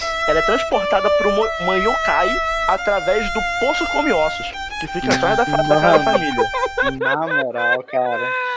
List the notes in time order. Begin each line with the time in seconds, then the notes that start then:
0.01 E5
0.73 D5
1.40 E5
2.77 F5
4.53 G5
4.70 G#5
4.86 G5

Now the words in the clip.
Ela é transportada por uma, yokai através do Poço Come Ossos, que fica atrás da, da casa da família. Na moral, cara.